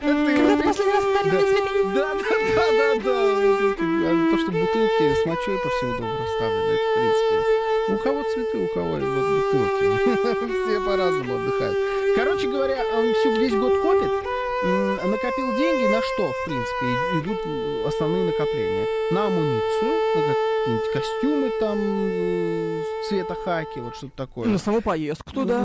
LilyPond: \new Staff \with { instrumentName = "violin" } { \time 4/4 \tempo 4 = 80 d'4 g'2 a'4 | g'4 e'4 a'4 b'4 | a'1 | g'2 fis'4 g'4~ |
g'4 a'4 g'4 b'4 | c''2 b'4 a'4~ | a'1~ | a'1 | }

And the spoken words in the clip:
Ты Когда вот ты последний раз подарил Да. мне цветы? Да, да, да, да, да. А То, что бутылки с мочой по всему дому расставлены, это, в принципе, у кого цветы, у кого вот бутылки. Все по-разному отдыхают. Короче говоря, он всю, весь год копит, накопил деньги на что, в принципе, идут основные накопления? На амуницию, на какие-нибудь костюмы там э, цвета хаки, вот что-то такое. На саму поездку туда.